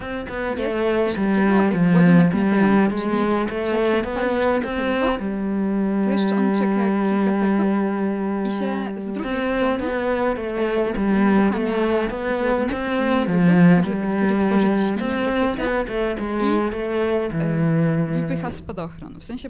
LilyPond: \new Staff \with { instrumentName = "cello" } { \time 4/4 \tempo 4 = 104 c'8 b8 a4 g4 f4 | g4 gis4 a4 b4 | c'4 g2.~ | g1 |
c'4 b4 a4 g4 | a4 b4 c'4 f4 | g2 c'4 b8 a8 | gis4 a4 e2 | }